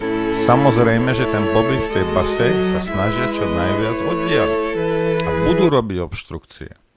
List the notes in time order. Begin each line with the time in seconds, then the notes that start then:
0.00 A2 C#4 E4 A4
0.93 A3 E4 A4 C#5
1.88 G#3 F#4 D#5
2.38 F#3
2.86 G#3 E4 B4 E5
3.34 D#5
3.80 A3 C#5
4.29 A4
4.74 E3 B4
5.24 G#4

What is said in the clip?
Samozrejme, že ten pobyt v tej base sa snažia čo najviac oddialiť. A budú robiť obštrukcie.